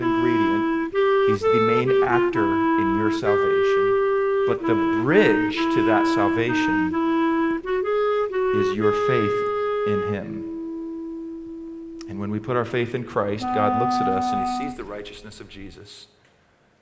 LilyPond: \new Staff \with { instrumentName = "clarinet" } { \time 4/4 \tempo 4 = 130 e'2 g'4 a'4 | g'8 f'8 e'2 g'4~ | g'2 e'4 dis'4 | e'2 dis'4 e'4~ |
e'8 fis'8 gis'4 fis'4 gis'4~ | gis'2 e'2~ | e'1~ | e'4 b2. | }